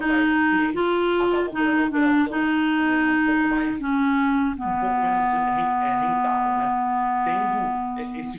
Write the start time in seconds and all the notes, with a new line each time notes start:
0.00 D#4
0.73 F4
1.52 D#4
1.90 D4
2.29 D#4
3.79 C#4
4.56 B3